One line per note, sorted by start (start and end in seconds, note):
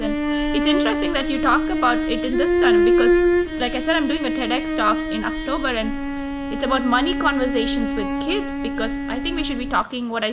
0.00 1.15 D4
1.17 2.32 D#4
2.32 3.46 F4
3.46 5.77 D#4
5.80 9.82 C#4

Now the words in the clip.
And it's interesting that you talk about it in this time because, like I said, I'm doing a TEDx talk in October and it's about money conversations with kids because I think we should be talking what I